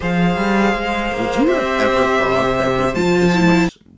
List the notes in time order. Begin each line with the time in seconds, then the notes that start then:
0.00 F3 G#4 C5 F5
0.37 G3
0.74 G#3
1.11 A#3
1.47 C4 G4 E5
2.22 C3
2.94 F3 F4 A5
3.33 E4